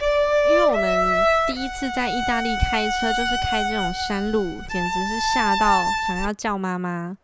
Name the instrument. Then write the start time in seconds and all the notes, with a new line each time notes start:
violin
0.00 D5
0.73 E5
1.55 F#5
4.68 A5